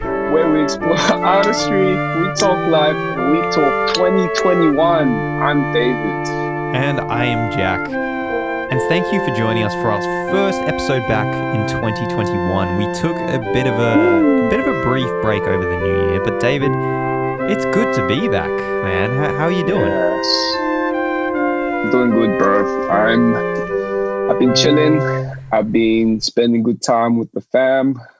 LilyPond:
<<
  \new Staff \with { instrumentName = "trumpet" } { \time 4/4 \tempo 4 = 76 a'4 d''8 e''8 f''4 g''4 | f''4 e''4 d''2~ | d''4 f''4 g''4 a''4~ | a''4 g''2 a''4~ |
a''4 g''8 f''8 e''4 d''4~ | d''4 c''4 e''4 d''4~ | d''4 ais''4 a''8 g''8 f''4 | dis''8 d''2~ d''8 e''4 | }
  \new Staff \with { instrumentName = "flute" } { \time 4/4 e'4 a'4 d''4. cis''8 | d''4 cis''4 a'2~ | a'2 c''2~ | c''1~ |
c''4 b'4 c''4. b'16 a'16 | b'4 g'4 c''4 b'4~ | b'4 c''2~ c''8 b'8 | c''2 b'4 c''4 | }
  \new Staff \with { instrumentName = "horn" } { \time 4/4 cis'4 d'2 g'4 | a'4. g'8 f'2~ | f'2 e'4 f'4~ | f'2 e'4 f'4~ |
f'8 e'8 d'4 c'8 e'8 a'4 | g'8 f'8 e'4 g'2~ | g'2 f'2 | g'4 gis'4 g'2 | }
  \new Staff \with { instrumentName = "tuba" } { \time 4/4 g4 f4 d4 e4 | f8 g8 a4 d2~ | d4 d'4 c'8 ais8 a8 g8 | f4 c'4 c4 f4~ |
f4 g4 a8 g8 f4 | g4 c4 c'4 g4~ | g4 e'4 dis'4 d'4 | c'4 f4 g4 c4 | }
>>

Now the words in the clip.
where we explore artistry, we talk life, and we talk 2021. I'm David. And I am Jak. And thank you for joining us for our first episode back in 2021. We took a bit of a, a bit of a brief break over the new year, but David, it's good to be back, man. How, how are you doing? Yes. I'm doing good, bro. I'm I've been chilling. I've been spending good time with the fam.